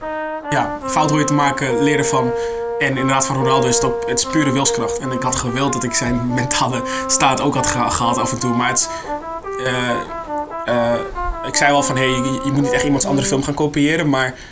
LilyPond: \new Staff \with { instrumentName = "trombone" } { \time 4/4 \tempo 4 = 143 dis'4 d'4 c'2 | ais2. c'4 | ais2 c'4 ais4 | c'4 g'8 f'8 e'4 d'4 |
c'2 d'4 c'4 | f'4 e'8 d'8 e'8 g'4 f'8 | e'8 d'8 e'8 fis'8 g'8 f'8 e'8 d'8 | c'2 b4 g4 | }